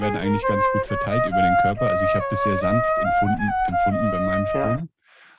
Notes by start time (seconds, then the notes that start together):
0.00 G#4
0.22 A#4
0.42 C5
0.88 C#5
1.08 D#5
1.30 F5
1.76 D#5
2.19 C#5
2.61 D#5
3.04 F5
3.25 F#5
3.38 G#5
3.48 F#5
3.71 F5
3.90 D#5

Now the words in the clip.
werden eigentlich ganz gut verteilt über den Körper. Also ich habe das sehr sanft empfunden, empfunden bei meinem Sprung.